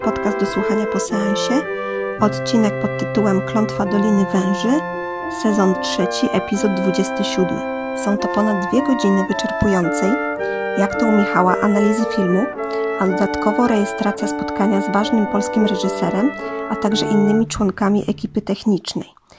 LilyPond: <<
  \new Staff \with { instrumentName = "trumpet" } { \time 4/4 \tempo 4 = 110 c''2 d''2 | e''2. a''4~ | a''2. g''4~ | g''2. a''4 |
ais''4 a''4 f''4 g''4 | f''4 e''4 d''4 e''4 | fis''4 g''4 fis''2~ | fis''4 e''2 fis''4 | }
  \new Staff \with { instrumentName = "horn" } { \time 4/4 g'4 a'8 b'8 c''4 b'4 | c''1~ | c''2 d''2 | c''1 |
d''4 e''4 d''2~ | d''4. cis''8 d''8 d'8 a'4~ | a'1 | b'2 a'2 | }
  \new Staff \with { instrumentName = "trombone" } { \time 4/4 e'2 a'4 g'4~ | g'2. f'4~ | f'1 | e'2. f'4~ |
f'4 e'4 a'4 ais'4 | a'4 ais'8 a'4 g'8 cis'4 | d'4 e'4 d'2~ | d'2 cis'4 a4 | }
  \new Staff \with { instrumentName = "tuba" } { \time 4/4 c'8 b8 a4 f4 g4 | c2. f4~ | f4 f'8 e'8 d'8 c'8 ais4 | c'2. f'4 |
d'4 cis'4 d'4 g4 | d'4 g8 a8 ais4 a4 | d'4 cis'4 d'4. cis'8 | b8 a8 g4 a4 d4 | }
>>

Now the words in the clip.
podcast do słuchania po seansie, odcinek pod tytułem Klątwa Doliny Węży, sezon trzeci, epizod 27. Są to ponad dwie godziny wyczerpującej, jak to u Michała, analizy filmu, a dodatkowo rejestracja spotkania z ważnym polskim reżyserem, a także innymi członkami ekipy technicznej.